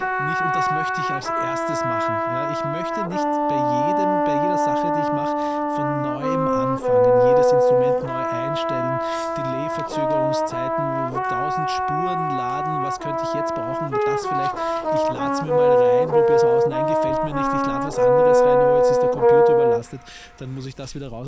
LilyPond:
\new Staff \with { instrumentName = "trombone" } { \time 4/4 \tempo 4 = 97 fis'2 e'2~ | e'4 d'2.~ | d'2 c'4 b4~ | b4 e'2. |
dis'4 e'4 fis'2~ | fis'4 e'4. gis'8 fis'8 e'8 | dis'8 cis'8 b4 ais4 dis'4 | cis'4 b2 ais4 | }